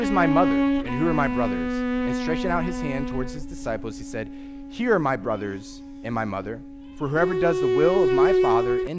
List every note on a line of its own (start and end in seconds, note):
0.00 0.85 C#4
0.85 3.39 B3
3.39 7.17 C#4
7.17 8.86 F#4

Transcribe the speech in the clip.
is my mother, and who are my brothers? And stretching out his hand towards his disciples, he said, Here are my brothers and my mother. For whoever does the will of my Father in